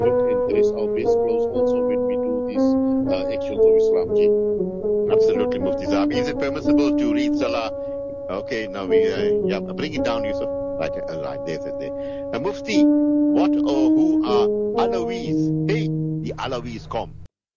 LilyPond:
\new Staff \with { instrumentName = "tuba" } { \time 4/4 \tempo 4 = 118 b4 gis4 ais4 b4~ | b4 c'4 cis'4 a4 | gis4 fis8 gis8 a8 b8 cis'8 d'8 | b8 cis'8 d'4. cis'4.~ |
cis'4. a8 gis8 fis4 cis'8~ | cis'1~ | cis'4 d'2 dis'4 | gis4 ais4 dis2 | }